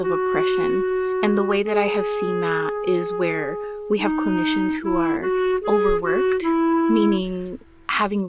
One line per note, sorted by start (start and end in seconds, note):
0.00 1.60 F#4
1.60 3.99 G#4
3.99 4.79 D#4
4.81 5.19 E4
5.19 5.59 F#4
5.60 6.00 G#4
6.02 6.40 F#4
6.40 7.20 E4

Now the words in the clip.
of oppression. And the way that I have seen that is where we have clinicians who are overworked, meaning having